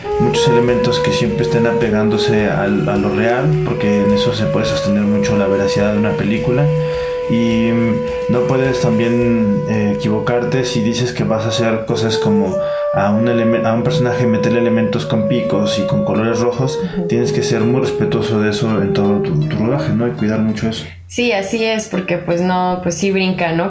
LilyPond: \new Staff \with { instrumentName = "horn" } { \time 4/4 \tempo 4 = 96 gis'8 ais'8 b'4 ais'4 gis'4 | fis'2 b'4 cis''4 | b'4. ais'8 b'2~ | b'1~ |
b'2 cis''4 a'4 | d''4 cis''4 b'2 | cis''2 b'8 ais'8 gis'4~ | gis'2 g'4 dis'4 | }